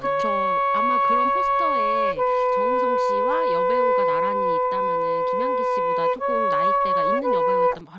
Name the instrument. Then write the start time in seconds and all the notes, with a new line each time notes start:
saxophone
0.00 C#5
2.15 B4
6.18 C#5
7.21 B4